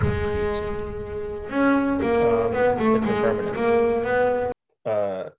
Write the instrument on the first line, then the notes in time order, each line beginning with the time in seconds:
double bass
0.01 G#3
1.49 C#4
2.02 A#3
2.52 B3
2.78 A3
3.04 G#3
3.55 A#3
4.04 B3